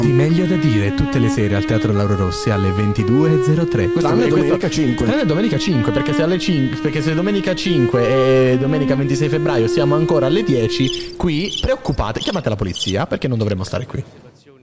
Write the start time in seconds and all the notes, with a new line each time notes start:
0.00 F4
0.30 D#4
0.84 C#4
1.37 D#4
1.93 G#4
2.98 F#4
3.53 F4
4.62 D#4
5.71 D4
6.27 D#4
7.65 F4
7.92 G4
8.47 C4
9.02 F4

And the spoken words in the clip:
Di meglio da dire tutte le sere al Teatro Lauro Rossi alle 22.03. Questo- Tranne domenica 5. Tranne domenica 5, perché se, alle 5, perché se domenica 5 e domenica 26 febbraio siamo ancora alle 10, qui preoccupate, chiamate la polizia perché non dovremmo stare qui.